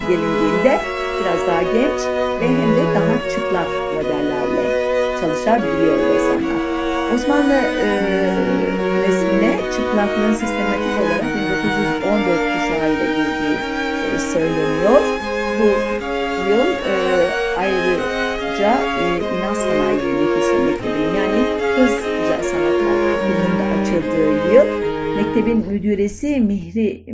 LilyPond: <<
  \new Staff \with { instrumentName = "violin" } { \time 4/4 \tempo 4 = 75 e''2 dis''4 cis''4~ | cis''4 dis''2 cis''4 | fis''2. cis''4 | dis''4 f''8 fis''16 gis''16 fis''4 f''4 |
g''2 gis''2 | f''4 fis''4 gis''8 fis''8 f''4 | dis''4 cis''4 dis''4 f''8 dis''8 | cis''2 c''4 ais'4 | }
  \new Staff \with { instrumentName = "violin" } { \time 4/4 b'4 cis''4. b'4. | cis''4 b'2 gis'4 | cis''4 b'4 ais'2 | fis'4 b'4 ais'2~ |
ais'2 gis'4 c''4 | cis''2 dis''4. cis''8 | c''4 ais'4 gis'2 | ais'2 gis'2 | }
  \new Staff \with { instrumentName = "viola" } { \time 4/4 gis'4 fis'2 gis'4 | fis'2. e'4~ | e'4 dis'4 cis'4 fis'8 e'8 | dis'2. d'4 |
dis'2. gis'4~ | gis'4 ais'4 gis'2~ | gis'8 fis'8 f'4 dis'4 cis'8 dis'8 | f'4 dis'2. | }
  \new Staff \with { instrumentName = "cello" } { \time 4/4 gis4 ais4 b4 e4 | ais4 b2 cis'8 b8 | ais4 b4 fis2 | b8 ais8 gis4 dis4 ais4 |
dis'4 cis'4 c'4 gis4 | cis'4 c'8 ais8 c'4 cis'4 | gis4 ais4 c'4 cis'8 c'8 | ais8 gis8 g4 gis4 dis4 | }
>>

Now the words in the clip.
gelindiğinde biraz daha genç ve hem de daha çıplak modellerle çalışabiliyor ressamlar. Osmanlı e, resmine çıplaklığın sistematik olarak 1914 kuşağı ile girdiği e, söyleniyor. Bu yıl e, ayrıca e, İnanç Sanayi Nefise Mektebi'nin yani Kız Güzel Sanatlar Okulu'nun da açıldığı yıl mektebin müdüresi Mihri